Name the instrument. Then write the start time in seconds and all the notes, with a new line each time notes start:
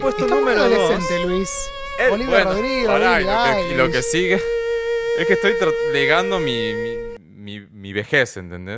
viola
0.00 G#4
0.62 A#4
0.97 C5
1.27 C#5
2.54 C5
2.87 A#4
3.21 C5
3.82 A#4